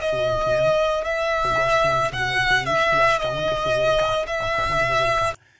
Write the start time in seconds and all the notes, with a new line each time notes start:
0.00 D#5
1.04 E5
2.12 F#5
2.65 E5
3.19 D#5
4.27 E5